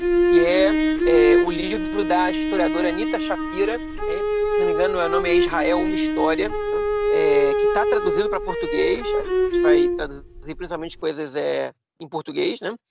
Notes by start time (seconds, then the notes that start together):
0.00 F4
0.48 D#4
0.99 F4
1.46 D#4
3.97 G#4
5.00 G4
5.25 F4
5.51 D#4
6.49 G#4
8.48 A#4
8.99 G#4
9.25 F#4
9.50 F4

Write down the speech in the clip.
que é, é, o livro da historiadora Anita Shapira, que, se não me engano, o nome é Israel, uma história, é, que está traduzido para português. A gente vai traduzir principalmente coisas é, em português, né?